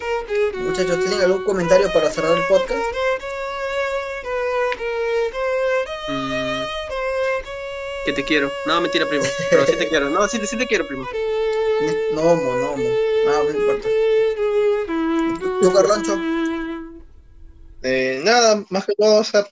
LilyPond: \new Staff \with { instrumentName = "violin" } { \time 4/4 \tempo 4 = 113 ais'8 gis'8 fis'2 b'8 dis''8 | cis''8. c''16 ais'8 c''8 cis''2 | b'4 ais'4 c''4 dis''4~ | dis''4 c''4 cis''2~ |
cis''1~ | cis''8. b'16 a'2 b'4 | a'4. gis'8 a'4 gis'4 | e'4 fis'4 e'2 | }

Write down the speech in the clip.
Muchachos, ¿tienen algún comentario para cerrar el podcast? Mm, que te quiero. No, mentira, primo. Pero sí te quiero. No, sí, sí te quiero, primo. No, no, no. Ah, no importa. ¿Tú, Carloncho? Eh, nada, más que todo,